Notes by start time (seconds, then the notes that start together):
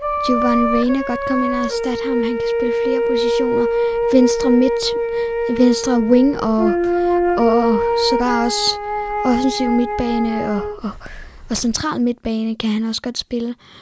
0.00 D5
0.87 C#5
1.69 A#4
6.57 F4
7.38 A#4
8.25 G#4